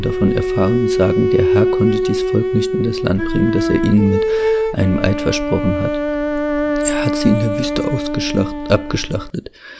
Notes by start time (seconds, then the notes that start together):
0.00 F#4
3.17 E4
3.97 A4
4.75 D4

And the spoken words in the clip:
davon erfahren und sagen, der Herr konnte dies Volk nicht in das Land bringen, das er ihnen mit einem Eid versprochen hat. Er hat sie in der Wüste ausgeschlacht, abgeschlachtet.